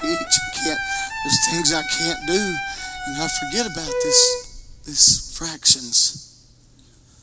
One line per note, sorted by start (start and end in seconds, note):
0.00 0.26 E5
0.26 0.54 F#5
0.55 1.09 G5
1.09 1.65 A5
1.65 2.20 F#5
2.20 2.76 G5
2.76 3.86 F#5
3.86 4.42 B4